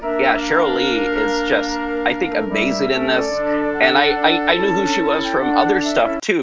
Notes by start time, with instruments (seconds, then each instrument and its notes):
0.00 bassoon A#3, clarinet D4, oboe A#4, flute E5
0.40 flute F5
2.29 bassoon A3
2.48 bassoon G3, flute E5
2.89 bassoon A3, clarinet C#4, oboe A4
3.13 flute D5
3.28 bassoon D3, clarinet D4
3.71 flute F#5
4.14 bassoon D4
4.53 bassoon C#4, clarinet E4, flute A5
4.76 clarinet D4
4.99 clarinet E4
5.23 flute G5
5.39 bassoon D4, clarinet D4, flute F#5
5.82 flute E5
6.01 bassoon C#4, clarinet E4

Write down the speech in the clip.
yeah, Sheryl Lee is just I think amazing in this. And I, I I knew who she was from other stuff too